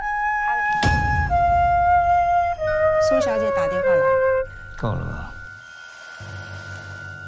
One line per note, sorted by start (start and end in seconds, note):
0.00 1.28 G#5
1.28 2.56 F5
2.56 3.20 D#5
3.20 3.83 C#5
3.83 4.47 C5